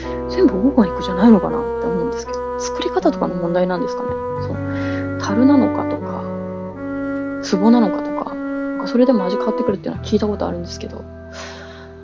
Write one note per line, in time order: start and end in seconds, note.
0.02 0.76 B2
0.76 1.48 B3
1.48 2.23 A#3
2.24 2.99 B3
3.00 3.73 F#3
3.73 4.48 B3
4.51 5.25 C#4
5.25 5.99 D4
5.99 6.73 F#3
6.73 7.48 C#4
7.50 8.25 D4
8.25 8.99 C#4
8.99 9.74 B3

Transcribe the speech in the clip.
全部オーガニックじゃないのかなって思うんですけど、作り方とかの問題なんですかね。そう。樽なのかとか、壺なのかとか、なんかそれでも味変わってくるっていうのは聞いたことあるんですけど、